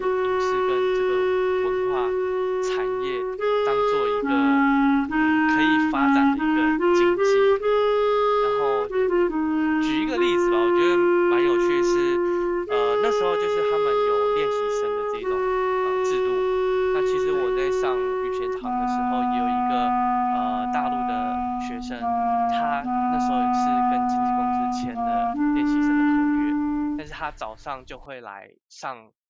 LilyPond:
\new Staff \with { instrumentName = "clarinet" } { \time 4/4 \tempo 4 = 71 fis'1 | gis'4 cis'4 dis'4 cis'8 dis'8 | f'8 g'8 gis'4. fis'16 f'16 dis'4 | f'2. gis'4~ |
gis'2 fis'2~ | fis'2 b2~ | b2 ais4 b4~ | b4. ais8 d'2 | }